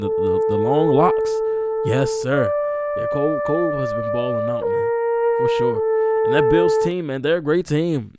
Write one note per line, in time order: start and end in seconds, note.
0.00 2.31 A4
2.31 4.61 D5
4.61 5.73 A#4
5.73 6.89 A4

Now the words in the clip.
The, the the long locks. Yes, sir. Yeah, Cole Cole has been balling out, man, for sure. And that Bills team, man, they're a great team.